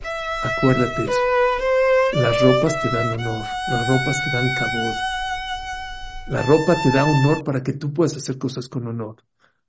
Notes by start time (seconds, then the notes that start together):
0.04 E5
1.07 B4
1.59 C5
2.12 D5
2.66 E5
3.17 F#5
6.36 A5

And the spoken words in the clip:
Acuérdate eso. Las ropas te dan honor, las ropas te dan cabod. La ropa te da honor para que tú puedas hacer cosas con honor.